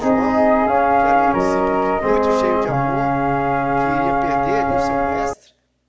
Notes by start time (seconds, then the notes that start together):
0.00 C4 D#4 G#4 D#5
0.66 C#4 F5
1.34 F#3 A#4 D#5
2.00 G#3 C4 G#4
2.67 C#3 C#4 F5
4.68 C#4